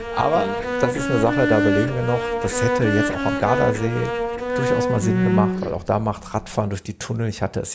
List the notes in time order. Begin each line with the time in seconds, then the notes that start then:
0.00 A#3
0.63 B3
0.97 C#4
1.27 D4
1.88 A#3
2.51 B3
2.82 D4
3.14 C#4
3.43 B3
3.77 A#3
4.39 B3
5.00 F#3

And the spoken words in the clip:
Aber mhm. das ist eine Sache, da überlegen wir noch. Das hätte jetzt auch am Gardasee durchaus mal Sinn gemacht, weil auch da macht Radfahren durch die Tunnel, ich hatte es